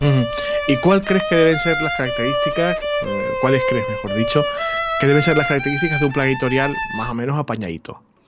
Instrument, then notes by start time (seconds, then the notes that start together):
violin
0.01 D5
1.03 D#5
1.50 F5
2.05 D5
2.53 D#5
2.81 D5
3.04 C5
4.07 D5
4.57 E5
5.07 F5
5.58 G5
6.10 A5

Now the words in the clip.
¿Y cuál crees que deben ser las características, eh, cuáles crees, mejor dicho, que deben ser las características de un plan editorial más o menos apañadito?